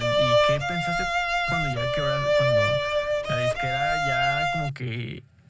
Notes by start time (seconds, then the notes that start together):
0.00 D5
0.60 F5
1.76 D5
3.24 D#5
3.55 F5